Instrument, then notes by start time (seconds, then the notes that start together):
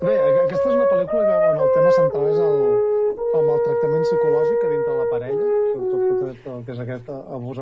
horn
0.00 C5
0.51 C#5
1.07 D#5
1.58 C5
2.10 G#4
3.17 A#4
5.26 G#4
5.78 F#4